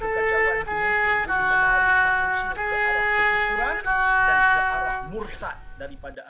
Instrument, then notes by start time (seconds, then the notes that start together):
oboe
0.00 A4
0.66 G#4
1.27 F#4
2.56 G#4
3.84 F#4